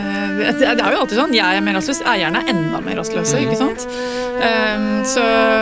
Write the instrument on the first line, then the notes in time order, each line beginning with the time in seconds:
cello
0.00 D4
0.92 D#4
1.88 E4
2.83 A3
3.75 B3
4.71 C4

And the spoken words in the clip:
det, det, er jo alltid sånn. Jeg er mer rastløs. Eierne er enda mer rastløse. Mm -hmm. ikke sant? Um, så